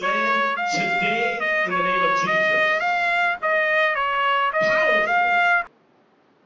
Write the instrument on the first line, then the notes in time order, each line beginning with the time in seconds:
trumpet
0.01 C#5
0.56 F5
1.40 D#5
1.70 C#5
2.26 D#5
2.80 F5
3.42 D#5
3.95 C#5
4.53 D#5
5.06 F5